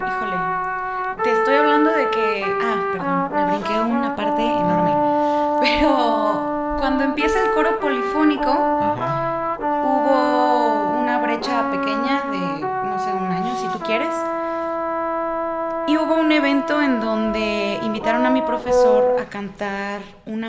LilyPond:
\new Staff \with { instrumentName = "trombone" } { \time 4/4 \tempo 4 = 100 fis'2 a'2 | g'4 cis'8 d'8 e'8 cis'8 d'4~ | d'1 | a'4 g'4 d'4 e'4 |
d'2. cis'4~ | cis'4 fis'2 e'4~ | e'1~ | e'2 dis'4 b4 | }